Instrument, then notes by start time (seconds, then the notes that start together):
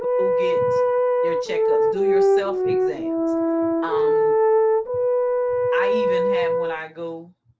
horn
0.00 B4
1.46 A4
1.94 G4
2.45 F#4
2.93 E4
3.88 A4
4.86 B4